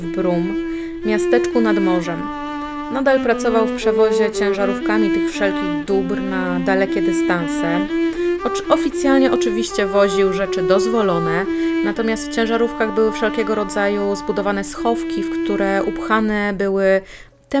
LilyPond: \new Staff \with { instrumentName = "viola" } { \time 4/4 \tempo 4 = 118 e'2 f'4 e'4 | d'2 c'8 b4 a8~ | a8 g8 b8 e'4 d'4 c'8~ | c'4. e'4 d'4 e'8 |
f'8 g'8 e'8 f'4. g'4~ | g'8 fis'4 g'4 e'4 d'8~ | d'1~ | d'4 e'2. | }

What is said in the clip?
w Brum, miasteczku nad morzem. Nadal pracował w przewozie ciężarówkami tych wszelkich dóbr na dalekie dystanse. Oficjalnie oczywiście woził rzeczy dozwolone, natomiast w ciężarówkach były wszelkiego rodzaju zbudowane schowki, w które upchane były te